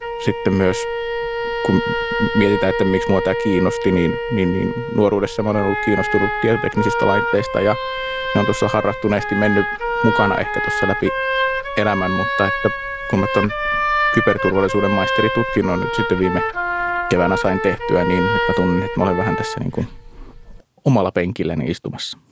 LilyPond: \new Staff \with { instrumentName = "oboe" } { \time 4/4 \tempo 4 = 98 ais'1~ | ais'1~ | ais'4 gis'2 ais'4 | c''2. gis'4 |
ais'4 gis'4 c''4 cis''4~ | cis''4. c''8 d''4. c''16 ais'16 | c''4. ais'4 a'8 f'4 | ais'8 a'8 ais'2 a'4 | }